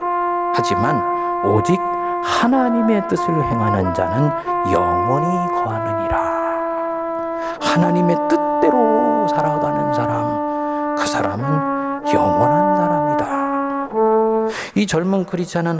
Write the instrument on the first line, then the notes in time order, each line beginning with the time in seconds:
trombone
0.00 F4
2.53 E4
3.16 F4
3.82 E4
4.45 F4
5.70 E4
7.59 D4
11.39 C#4
12.01 D4
13.26 C#4
13.91 A3